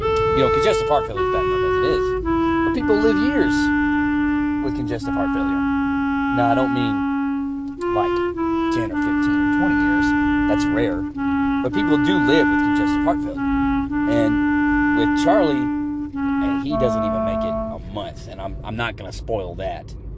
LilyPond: \new Staff \with { instrumentName = "clarinet" } { \time 4/4 \tempo 4 = 108 a'2 fis'2 | e'4 d'2.~ | d'4 cis'2.~ | cis'2 f'4 e'4 |
d'1 | cis'4 d'2. | cis'4 d'2.~ | d'4 cis'4 a2 | }